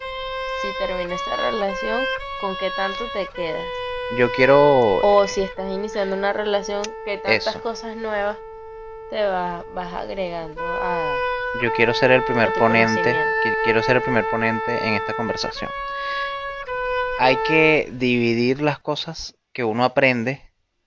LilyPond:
\new Staff \with { instrumentName = "oboe" } { \time 4/4 \tempo 4 = 108 c''2 cis''4 c''4 | cis''2 b'2~ | b'2 a'2~ | a'1~ |
a'2. b'4~ | b'4 a'2.~ | a'1 | cis''2 b'4 a'4 | }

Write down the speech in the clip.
Si termina esta relación, ¿con qué tanto te quedas? Yo quiero O si estás iniciando una relación, ¿qué tantas eso. cosas nuevas te va- vas agregando a, Yo quiero ser el primer ponente, quiero ser el primer ponente en esta conversación. Hay que dividir las cosas que uno aprende